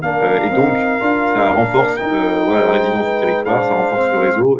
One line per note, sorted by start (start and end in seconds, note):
0.00 0.50 A#3
0.00 0.51 D4
0.00 2.46 A#4
0.00 1.96 F5
0.50 0.99 C4
0.50 1.00 D#4
1.00 1.50 D4
1.00 1.49 F4
1.49 1.99 A#3
1.49 1.98 D4
1.96 3.45 D#4
1.96 2.49 D#4
1.96 3.44 G5
2.48 4.45 G#3
2.48 2.97 C5
3.01 3.45 B4
3.45 3.94 D4
3.45 4.43 C5
3.45 4.43 F5
3.95 4.45 C4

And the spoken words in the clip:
Et donc, ça renforce voilà, la résilience du territoire, ça renforce le réseau.